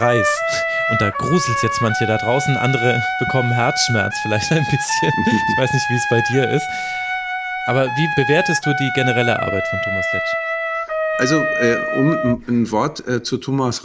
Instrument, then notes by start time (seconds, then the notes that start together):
trumpet
0.00 D5
0.36 E5
1.13 C#5
1.88 F#5
4.10 G#5
4.88 A5
5.62 G#5
6.33 F#5
7.85 G#5
8.62 F#5
9.38 E5
10.88 D#5